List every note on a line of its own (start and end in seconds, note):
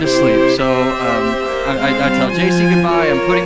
0.00 0.58 C3
0.00 0.58 E4
0.00 0.59 G4
0.00 0.58 C5
0.58 1.46 C4
0.58 1.73 G4
0.58 2.90 C5
0.58 1.73 E5
1.46 1.75 A#3
1.75 2.04 G#3
1.75 2.30 C4
1.75 2.29 F5
2.05 2.33 G3
2.29 2.88 F3
2.29 3.45 F4
2.29 2.86 G#5
2.88 3.45 A#3
2.88 3.45 A#4
2.88 3.45 C#5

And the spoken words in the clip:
to sleep. So um, I, I, I, tell JC goodbye. I'm putting